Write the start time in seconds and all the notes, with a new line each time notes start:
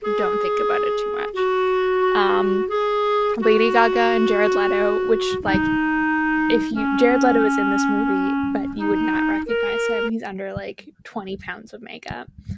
0.02 G#4
1.33 F#4
2.68 G#4
3.40 F#4
5.42 D#4
6.72 C#4
8.76 D#4
9.45 A#4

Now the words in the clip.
Don't think about it too much. Um, Lady Gaga and Jared Leto, which like if you Jared Leto is in this movie, but you would not recognize him. He's under like twenty pounds of makeup.